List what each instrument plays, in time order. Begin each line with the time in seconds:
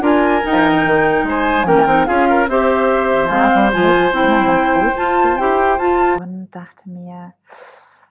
0.00 bassoon D4, clarinet F4, oboe A#4, flute G#5
0.42 clarinet D#4, bassoon D#4, flute G5
0.85 bassoon D#3
1.23 bassoon G#3, oboe C5, flute G#5
1.65 bassoon A#3, clarinet C#4, oboe A#4, flute G5
1.86 bassoon C4, clarinet D#4
2.05 bassoon C#4, clarinet F4, oboe G#4, flute F5
2.29 oboe A#4
2.47 bassoon C4, clarinet G4, oboe C5, flute E5
3.29 bassoon G#3, clarinet C4, flute F5
3.54 bassoon G3
3.72 bassoon F3, clarinet F4, flute G#5
4.11 bassoon C4, clarinet E4, flute G5
4.95 clarinet F4, bassoon F4, flute A5
5.37 bassoon E4, clarinet G4, flute G5
5.78 bassoon F4, clarinet F4, flute A5